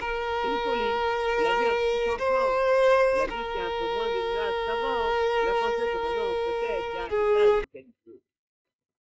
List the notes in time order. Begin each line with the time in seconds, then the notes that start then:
0.00 A#4
2.18 C5
3.29 A#4
7.09 G#4